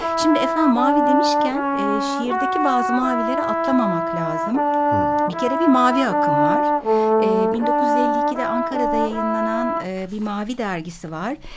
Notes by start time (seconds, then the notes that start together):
0.00 E4
0.75 D4
1.51 C#4
2.29 F#4
3.02 E4
4.55 D4
5.32 E4
6.08 D4
6.83 A3
7.59 D4
8.34 E4
8.72 D4
9.11 E4